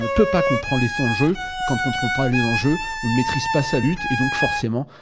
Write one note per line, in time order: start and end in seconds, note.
0.00 0.63 C#5
0.63 1.29 G#5
1.34 2.32 F#5
2.32 2.63 G#5
2.63 3.95 A5
3.97 4.62 G#5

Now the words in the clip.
ne peut pas comprendre les enjeux. Quand on ne comprend pas les enjeux, on ne maîtrise pas sa lutte et donc forcément,